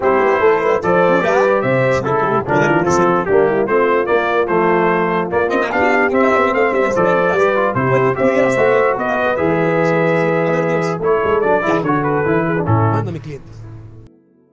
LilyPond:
<<
  \new Staff \with { instrumentName = "trumpet" } { \time 4/4 \tempo 4 = 147 c''2 d''2 | e''4 a'4 ais'4 a'4 | g'4 c''4 d''4 c''4~ | c''4 d''8 dis''8 f''4 e''4 |
f''8 e''8 d''2 c''4 | e''2 dis''4 e''4~ | e''2. cis''4 | d''4 cis''8 b'4. a'4 | }
  \new Staff \with { instrumentName = "horn" } { \time 4/4 g'4 a'8 b'8 c''4 b'4 | c''4 a'8 g'8 f'2 | d'8 e'8 f'2.~ | f'2 g'2 |
c''2 b'4 g'4 | c''2 b'2~ | b'2. a'4~ | a'8 gis'8 a'4. gis'8 e'4 | }
  \new Staff \with { instrumentName = "trombone" } { \time 4/4 e'2 a'4 g'4~ | g'4 e'4 d'4 c'4 | ais4 c'4 ais4 a4~ | a4 ais8 c'8 d'4 c'4~ |
c'4 a'4 g'8 f'8 e'4 | g'4 fis'2 gis'4~ | gis'2. e'4 | d'8 e'8 fis'4 e'8. d'16 cis'4 | }
  \new Staff \with { instrumentName = "tuba" } { \time 4/4 c'8 b8 a4 f4 g4 | c4 cis4 d8 e8 f4 | g4 a4 ais4 f4~ | f4 ais4 b4 c'8 b8 |
a8 g8 f4 g4 c4 | c'4 a4 b4 e4~ | e2. a8 gis8 | fis8 e8 d4 e4 a,4 | }
>>